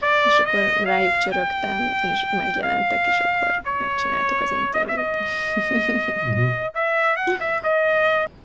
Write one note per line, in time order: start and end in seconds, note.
0.01 0.45 D5
0.45 0.85 D#5
0.85 1.29 F5
1.31 2.62 G5
2.62 3.62 F5
3.64 4.73 C#5
4.73 4.84 D#5
4.88 4.97 E5
4.97 6.73 D#5
6.74 7.16 E5
7.16 7.38 F#5
7.40 7.62 E5
7.63 8.27 D#5